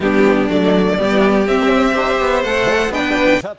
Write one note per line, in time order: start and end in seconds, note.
0.00 0.48 G3
0.00 0.49 B3
0.00 0.98 D4
0.00 0.49 G4
0.49 0.98 F#3
0.49 0.97 A3
0.49 1.47 D5
0.97 1.47 G3
0.97 1.46 B3
0.97 1.94 G4
1.47 2.20 C4
1.47 1.93 C4
1.47 2.43 E5
1.93 2.41 G4
1.93 2.91 C5
2.20 2.44 B3
2.43 2.89 A3
2.43 2.93 A4
2.43 2.92 F#5
2.89 3.37 B3
2.89 3.41 D4
2.89 3.41 B4
2.89 3.41 G5